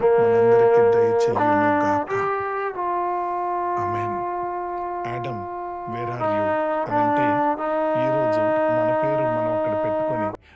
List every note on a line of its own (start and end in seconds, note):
0.00 1.35 A#3
1.38 2.07 D4
2.07 2.74 G4
2.74 6.19 F4
6.19 6.88 D#4
6.88 7.57 D4
7.57 10.33 D#4